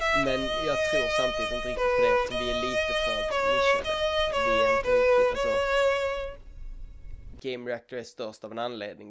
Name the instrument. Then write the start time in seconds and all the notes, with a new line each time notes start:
violin
0.00 E5
0.25 D#5
1.76 B4
2.30 D#5
3.31 C#5
3.84 D#5
4.32 C#5
4.84 B4
5.34 C#5